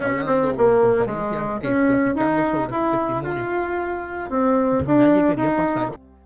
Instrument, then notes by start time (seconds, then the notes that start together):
bassoon
0.00 C#4
0.26 C4
0.57 A#3
1.05 G#3
1.62 C#4
2.15 D#4
2.70 E4
3.23 F4
4.30 C4
4.86 D4
5.36 D#4